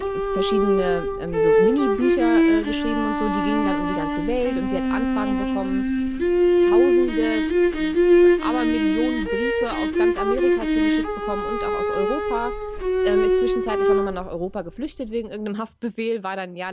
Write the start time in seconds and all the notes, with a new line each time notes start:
0.00 G4
1.32 A4
1.77 G4
2.00 F4
2.19 E4
2.64 D4
4.43 C4
6.20 F4
7.08 D#4
7.50 F4
7.73 D#4
7.95 F4
8.38 D#4
9.25 A#4
9.71 D#4
9.93 F4
10.16 G4
10.38 F4
10.61 D#4
11.03 G#4
12.80 F#4
13.67 G4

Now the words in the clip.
verschiedene ähm, so Mini-Bücher äh, geschrieben und so, die gingen dann um die ganze Welt und sie hat Anfragen bekommen, tausende aber Millionen Briefe aus ganz Amerika zugeschickt bekommen und auch aus Europa. Ähm, ist zwischenzeitlich auch nochmal nach Europa geflüchtet wegen irgendeinem Haftbefehl, war dann ein Jahr